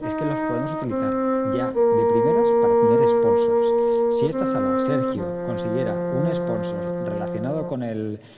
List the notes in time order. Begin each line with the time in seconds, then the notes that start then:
0.00 D#4
0.89 C4
1.73 A#3
4.31 C4
5.15 F3